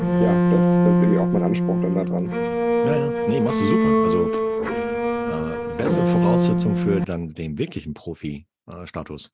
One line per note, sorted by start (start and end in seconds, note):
0.00 2.32 F3
2.32 3.49 A#3
3.49 4.67 A3
4.68 5.86 A#3
5.88 7.04 F3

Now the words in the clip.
ja, das, das ist irgendwie auch mein Anspruch dann da dran. Ja, ja. Nee, machst du super. Also äh, beste ja. Voraussetzung für dann den wirklichen Profi-Status.